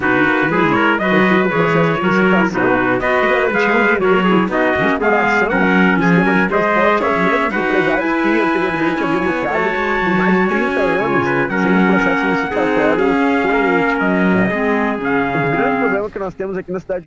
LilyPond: <<
  \new Staff \with { instrumentName = "trumpet" } { \time 4/4 \tempo 4 = 120 b'4. cis''8 dis''4 cis''4~ | cis''4 b'4 dis''4 f''4 | cis''4 dis''4 f''4 fis''4 | gis''4 dis''4 e''4 fis''4 |
gis''2. a''4~ | a''4 gis''2 fis''4~ | fis''2 f''2 | dis''2 f''2 | }
  \new Staff \with { instrumentName = "trumpet" } { \time 4/4 fis'4 gis'8 ais'8 b'2 | ais'4 fis'4 b'2 | ais'8 gis'8 fis'4 gis'4 ais'4 | gis'8 ais'8 c''4 cis''4 b'4~ |
b'2 cis''2~ | cis''4. gis'8 cis''8 b'8 ais'4~ | ais'4 gis'2 ais'4~ | ais'4 gis'2. | }
  \new Staff \with { instrumentName = "clarinet" } { \time 4/4 dis'4 e'4 fis'4 gis'4 | fis'8. e'16 dis'4 fis'4 gis'4 | fis'8 e'8 dis'8 cis'8 b4 cis'4~ | cis'4 gis'2 fis'4 |
e'2. fis'4~ | fis'2 f'4 cis'4~ | cis'4 dis'4 cis'2~ | cis'4 c'4 cis'4 c'4 | }
  \new Staff \with { instrumentName = "cello" } { \time 4/4 b8 ais8 gis4 fis4 e4 | fis4 b,4 b8 ais8 gis4 | fis4 b8 ais8 gis4 fis4 | f8 fis8 gis4 cis'4 dis'4 |
e'4. dis'8 cis'8 b8 a8 gis8 | fis4 cis'4 cis4 fis4 | ais4 c'4 cis'4 ais4 | fis4 gis4 cis2 | }
>>